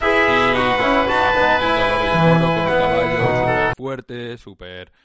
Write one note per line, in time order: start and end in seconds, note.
0.01 0.52 E4
0.01 0.55 G#4
0.01 3.46 B4
0.01 0.54 E5
0.52 0.79 D#4
0.52 0.79 F#4
0.52 1.07 F#5
0.79 1.07 C#4
0.79 1.06 E4
1.07 1.34 D#4
1.07 1.33 F#4
1.07 1.59 A5
1.34 1.60 B3
1.34 1.61 D#4
1.59 2.13 E4
1.59 3.22 E4
1.59 2.66 G#5
2.13 2.66 E3
2.66 3.20 B3
2.66 3.73 F#5
3.20 3.73 B2
3.20 3.73 D#4
3.46 3.73 A4